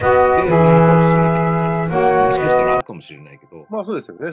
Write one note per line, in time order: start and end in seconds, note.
0.00 0.48 B3
0.00 0.47 F#4
0.00 1.89 B4
0.00 0.45 D#5
0.47 1.90 E3
0.47 1.88 G#4
0.47 1.89 E5
1.89 2.36 A#3
1.89 2.81 F#4
1.89 2.36 C#5
1.89 2.36 F#5
2.36 2.81 B3
2.36 2.81 B4
2.36 2.81 D#5